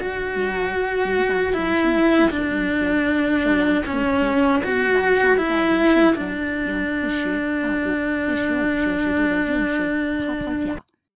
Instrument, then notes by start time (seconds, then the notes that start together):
cello
0.00 F#4
1.53 E4
2.30 D4
3.85 C#4
4.63 F#4
5.37 E4
6.15 D4